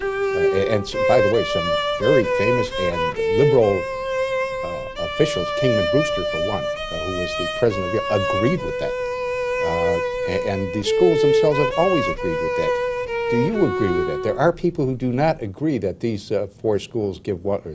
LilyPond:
\new Staff \with { instrumentName = "violin" } { \time 4/4 \tempo 4 = 133 g'2 c''4 d''4~ | d''8 c''8 b'4 c''8 b'8 a'4 | c''2. d''4~ | d''2. dis''4~ |
dis''4 cis''2 b'4~ | b'1 | a'4. b'8 cis''4 b'4~ | b'4 ais'4 fis'2 | }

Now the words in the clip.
Uh, and, by the way, some very famous and liberal uh, officials, Kingman Brewster for one, uh, who was the president of Yale, agreed with that. Uh, and the schools themselves have always agreed with that. Do you agree with that? There are people who do not agree that these uh, four schools give one, or